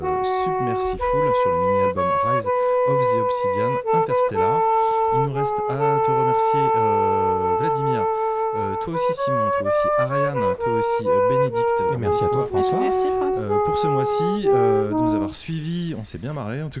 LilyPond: \new Staff \with { instrumentName = "saxophone" } { \time 4/4 \tempo 4 = 125 fis'2 b'2 | cis''4 b'2. | a'8 b'8 a'2 gis'4 | a'1~ |
a'2~ a'8 b'8 cis''4 | d''4 cis''8 b'8 ais'4 b'4 | ais'4 gis'4 fis'2 | gis'2 g'4 dis'4 | }